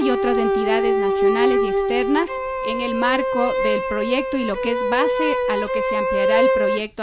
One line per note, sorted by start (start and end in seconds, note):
0.00 2.26 G4
2.27 4.53 C5
4.54 5.67 B4
5.67 6.80 C5